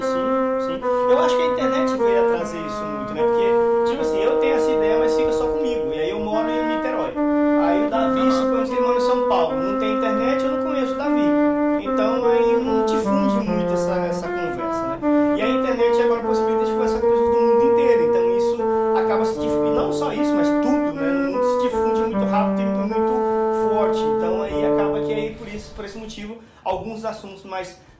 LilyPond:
\new Staff \with { instrumentName = "bassoon" } { \time 4/4 \tempo 4 = 76 c'4 b4 c'8 ais8 gis4 | ais4 dis2. | dis'4 d'4 c'4 b4 | c'2 d'4 c'8 ais8 |
a8 g8 f4 f'8 e'8 d'8 c'8 | ais8 a4 ais2 a8~ | a8 d4 d'4 cis'8 b8 a8 | g4 a2 d4 | }